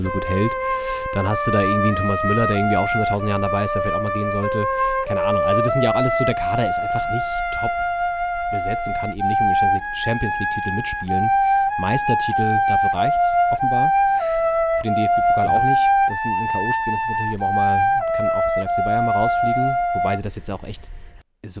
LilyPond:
\new Staff \with { instrumentName = "flute" } { \time 4/4 \tempo 4 = 95 c''2 d''4 dis''4 | f''4 d''2 c''4 | d''4 e''4 f''2~ | f''2~ f''8 g''4 gis''8~ |
gis''4. g''4 gis''4 g''8~ | g''8 f''4 g''4 e''4 f''8~ | f''8 g''4 a''2 g''8~ | g''8 e''4 f''2~ f''8 | }